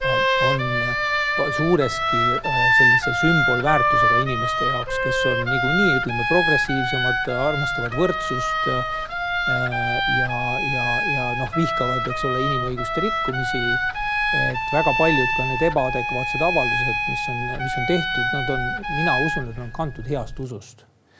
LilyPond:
\new Staff \with { instrumentName = "oboe" } { \time 4/4 \tempo 4 = 99 c''4 d''2 e''4 | a''4 f''4 d''4 dis''4 | c''4 f''4 gis''4 fis''4 | f''4 dis''2 f''4 |
g''4 gis''2 e''4 | dis''4 e''4 fis''4 gis''4 | a''2 gis''2~ | gis''4 fis''2 gis''4 | }